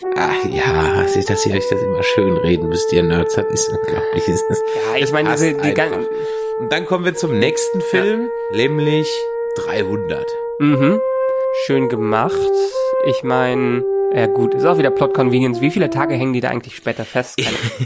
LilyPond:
\new Staff \with { instrumentName = "horn" } { \time 4/4 \tempo 4 = 118 fis'4 g'4. a'8 b'4~ | b'4 a'2.~ | a'1~ | a'2 ais'2~ |
ais'1~ | ais'4 c''2 ais'8 gis'8 | g'4 c''4 ais'8 gis'8 g'4~ | g'2~ g'8 f'8 e'4 | }